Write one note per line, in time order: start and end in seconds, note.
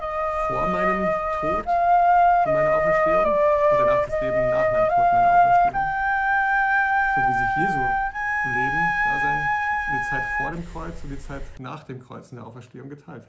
0.00 1.62 D#5
1.65 2.45 F5
2.45 3.24 D#5
3.24 4.05 D5
4.08 4.89 D#5
4.89 5.70 F5
5.72 8.12 G5
8.12 10.55 G#5